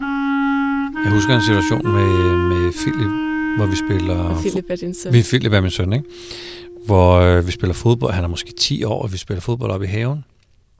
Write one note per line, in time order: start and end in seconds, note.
0.00 0.91 C#4
0.92 1.81 D#4
1.81 2.72 F4
2.73 4.55 D#4
4.55 8.62 F4